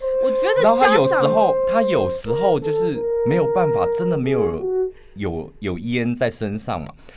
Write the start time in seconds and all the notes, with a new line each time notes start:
0.00 C5
2.25 A#4
2.61 A4
2.93 A#4
4.23 G#4
4.59 F#4